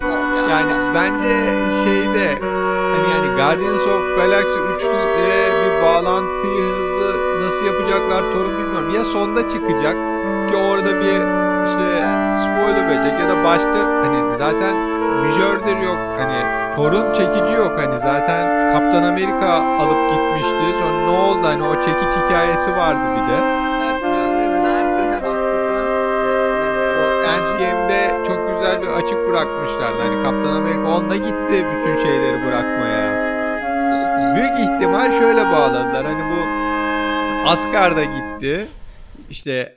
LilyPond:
<<
  \new Staff \with { instrumentName = "flute" } { \time 4/4 \tempo 4 = 50 b'2 cis''4 d''4 | e''4 d''2. | cis''4 d''4 e''4 d''4 | cis''2 d''4 f''4 |
g''4 a''4 g''2 | f''4 dis''2 f''8 dis''8 | cis''2 c''4 dis''4 | f''4 g''4 gis''2 | }
  \new Staff \with { instrumentName = "oboe" } { \time 4/4 fis'4 b'4 ais'4 b'4 | cis''4 b'2. | a'2 g'2 | a'8 ais'8 a'8 g'8 f'4 a'4 |
c''2 d''4 c''4~ | c''8 b'8 c''2. | ais'2 gis'2~ | gis'4 ais'4 c''2 | }
  \new Staff \with { instrumentName = "clarinet" } { \time 4/4 d'2 fis'2 | g'4 fis'2 e'4~ | e'4 d'4. cis'8 d'4 | e'4 a2 d'4 |
e'4 f'2 dis'4 | f'4 g'2 f'4~ | f'4 dis'2. | cis'2 dis'2 | }
  \new Staff \with { instrumentName = "bassoon" } { \time 4/4 b4 g4 fis4 b4 | ais4 b4. a8 gis4 | a8 g8 fis4 g8 a8 ais4 | a4 a,4 d4 d'4 |
c'8 ais8 a4 b4 c'4 | d'4 c'2 a4 | ais8 gis8 g4 gis8 ais8 c'4 | cis'4 ais4 gis2 | }
>>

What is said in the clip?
Thor yani. Yani başta. bence şeyde hani yani Guardians of Galaxy 3 ile bir bağlantıyı hızlı nasıl yapacaklar Thor'un bilmiyorum. Ya sonda çıkacak ki orada bir işte evet. spoiler verecek ya da başta hani zaten Mjolnir yok hani Thor'un çekici yok hani zaten Kaptan Amerika alıp gitmişti. Sonra ne oldu hani o çekiç hikayesi vardı bir de. Evet Mjolnir nerede hakikaten? Evet bilemiyorum. O Endgame'de çok güzel bir açık bırakmışlardı. Hani Kaptan Amerika onunla gitti bütün şeyleri bırakmaya. Büyük ihtimal şöyle bağladılar. Hani bu Asgard'a gitti. İşte